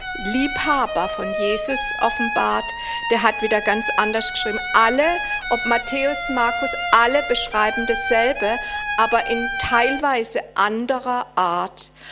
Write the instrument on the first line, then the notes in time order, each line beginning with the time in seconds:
violin
0.00 F#5
0.86 D#5
1.68 G#5
2.50 A#5
3.31 G#5
4.16 F#5
5.00 G#5
5.41 F#5
5.83 F5
7.51 G5
8.34 G#5
9.18 G5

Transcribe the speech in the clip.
Liebhaber von Jesus offenbart, der hat wieder ganz anders geschrieben. Alle, ob Matthäus, Markus, alle beschreiben dasselbe, aber in teilweise anderer Art.